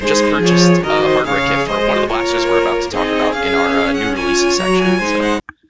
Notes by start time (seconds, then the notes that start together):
0.00 G#3 D#4 G#4 C5
0.38 F3 F4 C#5
0.82 D#3 F#4 A#4 D#5
1.02 C5
1.24 C#3 G#4 C#5 F5
1.66 G#3 C5 D#5
1.90 F#4
2.07 A#3 F4 A#4 C#5
2.91 C4 D#4 G#4 D#5
3.32 C#4 F5
3.93 F#5
4.16 F4 C#5 G#5
4.58 F#3 F#4 A#5
4.78 F4 G#5
4.98 G#3 D#4 C5
5.22 F#5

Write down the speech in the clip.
just purchased a hardware kit for one of the blasters we're about to talk about in our uh, new releases section. So